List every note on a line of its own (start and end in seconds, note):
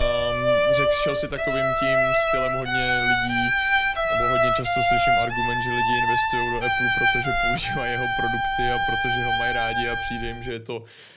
0.00 1.30 D5
1.37 2.64 E5
2.64 3.28 F#5
3.28 3.94 G5
3.95 4.61 E5
4.64 5.29 F5
5.29 6.60 A5
6.60 7.23 G5
7.23 7.56 F5
7.62 10.52 G5